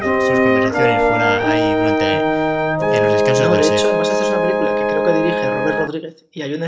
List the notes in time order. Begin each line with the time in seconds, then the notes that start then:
0.00 C4 G4 D#5
0.69 A#3 D4 A#4 F5
1.39 D#4 G5
2.10 D#3
2.78 G#3 C5 G#5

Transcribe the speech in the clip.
sus conversaciones fuera ahí durante, en los descansos No, del de set. hecho, además esta es una película que creo que dirige Robert Rodríguez y hay una